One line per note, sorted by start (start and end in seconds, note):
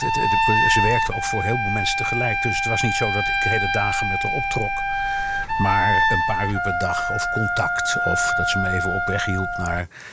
0.00 1.09 A5
1.11 5.47 G5
5.48 6.54 A5
6.54 9.80 F5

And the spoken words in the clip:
het, het, ze werkte ook voor heel veel mensen tegelijk. Dus het was niet zo dat ik hele dagen met haar optrok. Maar een paar uur per dag of contact. Of dat ze me even op weg hielp naar